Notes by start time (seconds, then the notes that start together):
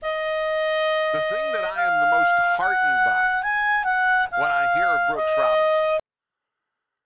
0.02 D#5
1.75 F5
2.59 F#5
3.42 G#5
3.84 F#5
4.31 F5
5.15 D#5